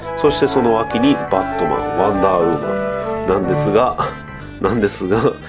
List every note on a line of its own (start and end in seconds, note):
0.00 0.86 E4
0.00 0.22 E4
0.00 0.43 B4
0.00 0.43 G#5
0.22 0.42 D4
0.42 0.85 C#4
0.42 0.86 A4
0.42 0.62 F#5
0.62 1.27 G#5
0.86 1.30 B3
0.86 1.32 F#4
0.86 1.29 D5
1.29 1.72 C#4
1.29 1.50 E4
1.29 1.71 E5
1.29 1.76 G5
1.50 2.15 A4
1.71 1.93 D4
1.71 3.21 D5
1.71 2.13 F#5
1.94 2.16 C#4
2.13 2.35 B3
2.13 2.36 D4
2.13 2.34 G5
2.35 2.57 A3
2.35 2.60 A4
2.35 2.59 F#5
2.59 3.00 G3
2.59 3.04 B4
2.59 3.41 E5
3.00 3.43 A3
3.00 3.33 A4
3.25 3.45 C#5
3.33 3.43 G4
3.41 3.87 D3
3.41 3.86 F#4
3.41 3.88 A4
3.41 3.84 D5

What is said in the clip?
そしてその脇にバットマンワンダーウーマンなんですがなんですが、